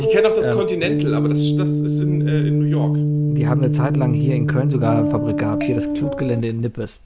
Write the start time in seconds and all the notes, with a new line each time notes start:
0.00 A3
0.82 D3
4.80 D4
6.01 C#4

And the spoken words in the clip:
Ich kenne auch das Ähm, Continental, aber das, das ist in, äh, in New York. Die haben eine Zeit lang hier in Köln sogar eine Fabrik gehabt. Hier das Klutgelände in Nippes.